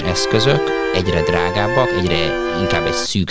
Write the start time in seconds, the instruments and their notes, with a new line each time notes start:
0.00 cello E4, violin G4 G5, viola C5
0.51 viola A#4
1.03 cello F4, viola A4, violin C5 A5
1.54 viola F4
2.04 cello B3, violin D5 G5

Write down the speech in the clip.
eszközök egyre drágábbak, egyre inkább egy szűk